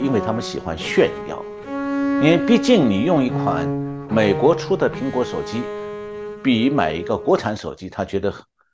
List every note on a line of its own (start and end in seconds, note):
0.00 0.82 F#3
0.83 1.64 G#3
1.64 3.29 C#4
3.29 4.11 C#3
4.12 4.92 D#3
4.92 7.39 G#3